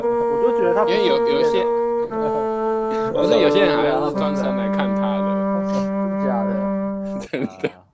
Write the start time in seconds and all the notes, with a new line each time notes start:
0.00 A#3
2.09 A3
3.13 D3
4.13 G3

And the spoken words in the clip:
我就觉得他因为有有些不是有些人好像是专程来看他的，真假的，真的。